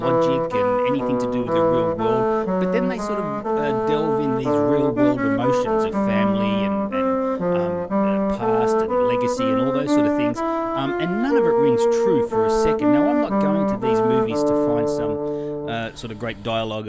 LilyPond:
\new Staff \with { instrumentName = "bassoon" } { \time 4/4 \tempo 4 = 122 e4 b4 b,4 e4 | a4 fis4 gis4 a4~ | a4 d4 d'8 cis'8 b8 a8 | g2 c'4 f4 |
g4 a4 b4 c'4 | d'4 e'4 f'4 ais4~ | ais4 a4 d'4 g4 | a4 d2. | }